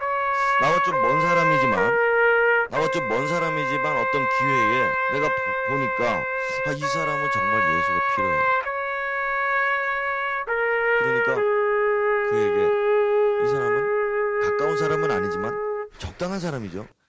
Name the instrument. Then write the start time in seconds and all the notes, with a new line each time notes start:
trumpet
0.00 C#5
0.91 C5
1.76 A#4
2.75 C5
6.81 C#5
8.17 C5
8.64 C#5
10.47 A#4
11.36 G#4